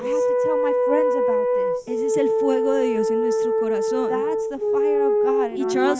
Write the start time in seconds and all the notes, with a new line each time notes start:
0.00 B4
1.86 A4
4.57 G#4
5.51 F#4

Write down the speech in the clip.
I have to tell my friends about this. Ese es el fuego de Dios en nuestro corazón. That's the fire of God in Y our Charles